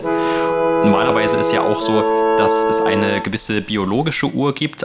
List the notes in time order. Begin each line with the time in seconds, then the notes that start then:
0.00 E3 E4 G#4 B4
1.79 A3 A4 C#5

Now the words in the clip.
Normalerweise ist ja auch so, dass es eine gewisse biologische Uhr gibt.